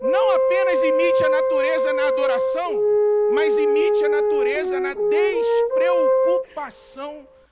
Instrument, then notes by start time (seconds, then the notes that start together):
horn
0.00 C5
2.65 G#4
4.54 F#4
4.95 G#4
5.32 A#4
5.70 C5